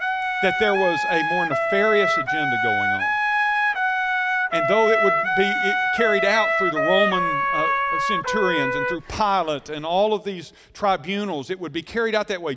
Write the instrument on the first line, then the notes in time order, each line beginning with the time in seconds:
trumpet
0.00 F#5
0.74 G#5
1.50 E5
2.26 F#5
2.99 G#5
3.74 F#5
4.50 E5
5.25 F#5
5.98 E5
6.75 D#5
7.11 C#5
8.24 B4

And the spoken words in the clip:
that there was a more nefarious agenda going on. And though it would be carried out through the Roman uh, centurions and through Pilate and all of these tribunals, it would be carried out that way.